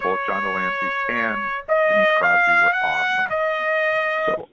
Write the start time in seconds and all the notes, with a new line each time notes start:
0.00 C#5
1.68 D#5
2.22 F5
2.72 F#5
3.29 D#5